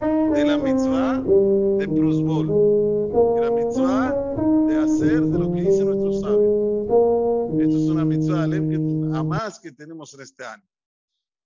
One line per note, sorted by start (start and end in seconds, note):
0.01 0.30 D#4
0.30 0.61 D4
0.61 1.23 C4
1.26 1.87 G3
1.87 2.47 D#3
2.47 3.09 G#3
3.13 3.74 A#3
3.74 4.05 C4
4.05 4.36 C#4
4.36 4.99 D#4
5.01 5.32 D#3
5.33 5.63 F3
5.63 6.24 G3
6.24 6.87 G#3
6.89 7.49 A#3
7.49 9.36 D#3